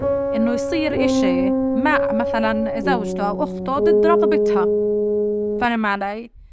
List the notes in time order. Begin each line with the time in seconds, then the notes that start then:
0.00 C#4
0.96 C4
1.88 C#4
2.82 F#3
3.76 G#3